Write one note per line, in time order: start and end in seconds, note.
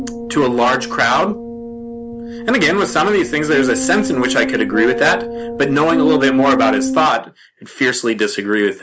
0.00 3.52 A#3
3.52 4.70 C4
4.72 5.90 A#3
5.90 7.06 C4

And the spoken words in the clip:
to a large crowd. And again, with some of these things, there's a sense in which I could agree with that, but knowing a little bit more about his thought, I'd fiercely disagree with